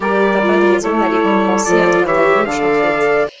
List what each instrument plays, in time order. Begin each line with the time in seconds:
0.00 bassoon G3, viola G4, saxophone A#4, trumpet D5
0.42 viola F4
0.80 bassoon A3, viola E4, saxophone A4, trumpet C#5
1.23 bassoon G3
1.64 bassoon F3, viola F4, trumpet D5
2.03 bassoon E3, viola G4, saxophone C#5, trumpet E5
2.44 bassoon D3, viola A4, saxophone D5, trumpet F5